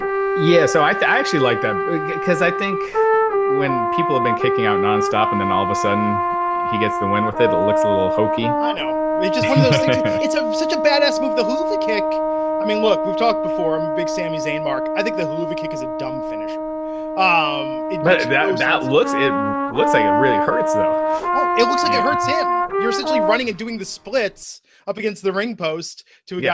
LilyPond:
\new Staff \with { instrumentName = "trombone" } { \time 4/4 \tempo 4 = 82 g'1 | a'8 g'8 f'4 g'4 f'4~ | f'2 dis'4. d'8 | dis'1~ |
dis'1~ | dis'1~ | dis'2 cis'4 d'4 | dis'4 f'2 g'8 dis'8 | }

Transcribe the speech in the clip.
Yeah, so I, th- I actually like that uh, because I think when people have been kicking out nonstop and then all of a sudden he gets the win with it, it looks a little hokey. I know. It's just one of those things. It's a, such a badass move. The Helluva kick. I mean, look, we've talked before. I'm a big Sami Zayn mark. I think the Helluva kick is a dumb finisher. Um, it But that no that looks it looks like it really hurts though. oh, it looks like Yeah. it hurts him. You're essentially running and doing the splits up against the ring post to a Yeah.